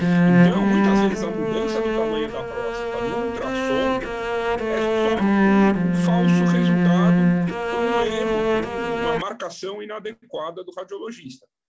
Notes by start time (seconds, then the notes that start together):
0.00 F3
0.52 G3
1.13 A3
2.29 A#3
3.42 C4
4.04 A#3
4.59 A3
5.19 G3
5.74 F3
7.49 A#3
8.06 A3
8.63 A#3